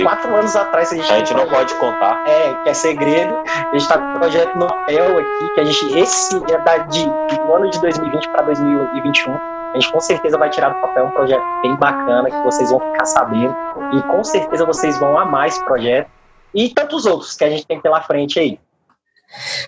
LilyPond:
\new Staff \with { instrumentName = "trombone" } { \time 4/4 \tempo 4 = 122 e'2 dis'4 e'4~ | e'2 dis'4 e'4 | cis'4 fis'4 gis'2 | fis'4 e'4 dis'2 |
e'1~ | e'4 fis'2 f'4 | cis'4 d'4 dis'4 e'4 | cis'4 dis'8 e'8 fis'2 | }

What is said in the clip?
Há quatro anos atrás a gente, a gente um não pode contar. É, que é segredo. A gente está com um projeto no papel aqui, que a gente, esse é da, de, do ano de 2020 para 2021. A gente com certeza vai tirar do papel um projeto bem bacana, que vocês vão ficar sabendo. E com certeza vocês vão amar esse projeto. E tantos outros que a gente tem pela frente aí.